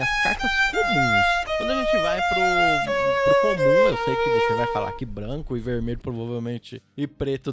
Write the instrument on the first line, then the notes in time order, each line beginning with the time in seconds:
violin
0.00 G#5
0.39 G5
0.73 F5
1.46 D#5
2.17 F5
2.86 C#5
3.56 C5
3.91 A#4